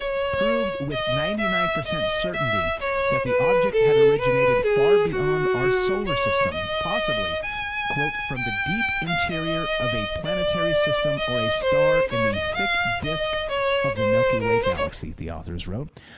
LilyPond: \new Staff \with { instrumentName = "violin" } { \time 4/4 \tempo 4 = 129 cis''2 dis''4 e''4 | dis''4 e''4 cis''4 b'4 | a'4 b'4 gis'4 fis'4~ | fis'4 cis''4 dis''2 |
gis''2 g''4. f''8 | dis''2 d''2 | dis''4 c''4 cis''8 dis''8 f''4 | dis''4 cis''4 c''4 ais'8 c''16 cis''16 | }